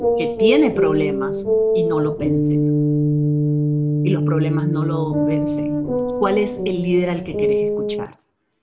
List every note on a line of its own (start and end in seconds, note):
0.00 0.36 A#3
0.36 0.73 A3
0.74 1.44 G3
1.44 2.18 A3
2.21 5.11 D3
5.11 5.84 D4
5.87 6.56 B3
6.56 7.29 F#3
7.32 8.06 G#3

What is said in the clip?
que tiene problemas y no lo vencen? Y los problemas no lo vencen. ¿Cuál es el líder al que querés escuchar?